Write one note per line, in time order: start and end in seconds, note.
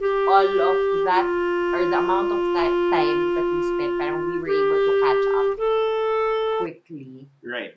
0.00 1.11 G4
1.12 4.45 F4
4.45 5.57 G4
5.57 6.67 A4